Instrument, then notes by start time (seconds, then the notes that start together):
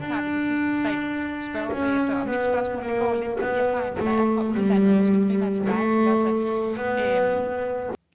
double bass
0.00 D4
1.71 C#4
2.26 B3
2.81 A#3
3.40 B3
3.99 A3
4.54 G3
5.69 A3
6.77 B3